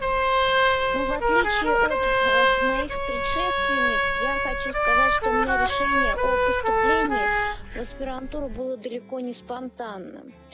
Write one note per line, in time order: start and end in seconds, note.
0.00 1.18 C5
1.20 1.43 A#4
1.43 1.64 G#4
1.64 1.88 A#4
1.89 2.84 C5
2.89 4.73 C#5
4.73 5.20 D5
5.22 5.45 A4
5.47 5.68 F#4
5.68 6.16 C#5
6.16 6.63 B4
6.63 7.09 A4
7.09 7.56 G#4